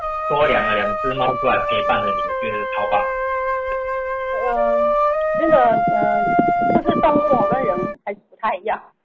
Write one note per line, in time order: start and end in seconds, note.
0.00 1.13 D#5
1.15 2.28 D5
2.28 4.54 C5
4.54 5.11 D5
5.11 5.68 D#5
5.69 6.82 F5
6.83 7.95 D5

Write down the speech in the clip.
多养了两只猫出来陪伴着你，我觉得超棒。嗯，真的，呃，就是动物跟人还是不太一样。